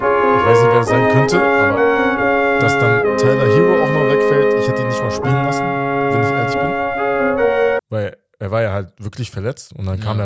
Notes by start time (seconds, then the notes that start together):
0.00 C#4 F4 G#4 C#5
0.21 C4
0.42 A#3 A#4
0.84 C4 D#4 G#4 D#5
1.30 C#4 F5
1.71 A#3 A#4 F#5
1.96 C4
2.16 C#4 G#4 F5
2.58 C#3
3.02 G#3 C4 D#5
5.23 C#3 C#4 F5
6.54 C#4
6.96 G#4 C#5
7.19 C4
7.36 A#3 A#4 F#5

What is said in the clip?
Ich weiß nicht, wer es sein könnte, aber dass dann Tyler Hero auch noch wegfällt, ich hätte ihn nicht mal spielen lassen, wenn ich ehrlich bin. Weil er war ja halt wirklich verletzt und dann kam Ja.